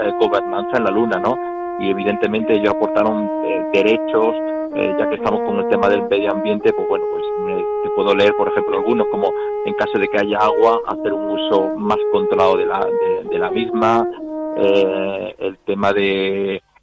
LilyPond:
\new Staff \with { instrumentName = "horn" } { \time 4/4 \tempo 4 = 127 f'1~ | f'4 dis'2.~ | dis'2 d'4 ais4~ | ais4 dis'4 gis'2~ |
gis'1~ | gis'2 ais'4 dis'4~ | dis'4 gis'2 ais'4 | gis'8 fis'8 f'4 dis'2 | }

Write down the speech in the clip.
eh, gobernanza en la Luna, ¿no? Y evidentemente ellos aportaron derechos, ya que estamos con el tema del medio ambiente, pues bueno, pues te puedo leer, por ejemplo, algunos como en caso de que haya agua, hacer un uso más controlado de la, de, la misma, el tema de